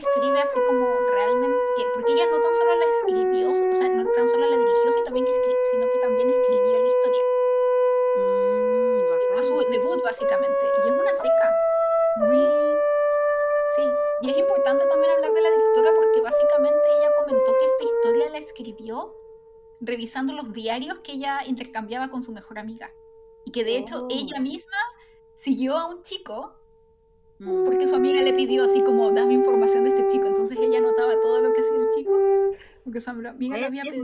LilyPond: \new Staff \with { instrumentName = "horn" } { \time 4/4 \tempo 4 = 59 cis''8 b'4. ais'4 fis'4 | ais'4 b'2.~ | b'2 cis''4 e''4 | d''2 cis''4 a'4 |
d''4 c''8 ais'8 a'2~ | a'1~ | a'2. fis'4 | g'2 a'4. g'8 | }